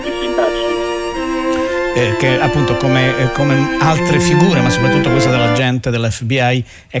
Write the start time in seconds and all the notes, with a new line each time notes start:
0.00 A#3 F4 D5 A#5
1.14 C4 E4 C5
1.66 F4 A5
1.98 E4
2.23 D4 D5
2.55 C4
2.82 A#3 G5
3.36 C4 E4 C5
3.93 F3 F4 A5
4.50 D4 B4 G5
4.76 G3 E4
5.04 A3 C5 F5
5.32 B3 D4 D5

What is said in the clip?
queste indagini eh, che appunto come, eh, come, altre figure, ma soprattutto questa della gente dell'FBI è